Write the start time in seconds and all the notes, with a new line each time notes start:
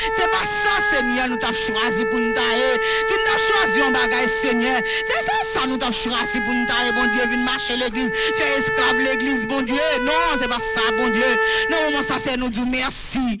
0.00 A4
0.40 G#4
1.28 A4
6.13 G#4
7.92 A4
9.68 B4
10.57 A4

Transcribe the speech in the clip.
C'est pas ça Seigneur nous t'avons choisi pour nous tailler. Si nous t'avons choisi un bagage Seigneur, c'est ça ça nous t'avons choisi pour nous tailler. Bon Dieu, venir marcher l'église, faire esclave l'église, bon Dieu. Non, c'est pas ça, bon Dieu. Non, moment ça c'est nous disons merci.